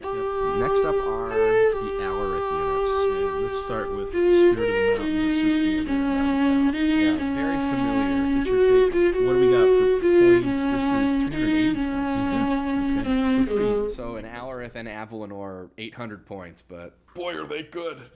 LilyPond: \new Staff \with { instrumentName = "viola" } { \time 4/4 \tempo 4 = 138 g'2. a'4 | g'1~ | g'4. f'4 ais'4 dis'8~ | dis'4. cis'2 dis'8~ |
dis'8 cis'2. fis'8~ | fis'8 f'8 fis'2 f'4 | cis'2 dis'4 cis'4~ | cis'2 c'4 gis4 | }